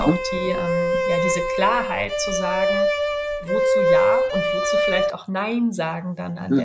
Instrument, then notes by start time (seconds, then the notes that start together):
violin
0.00 C5
2.08 D5
3.47 C5
4.29 D5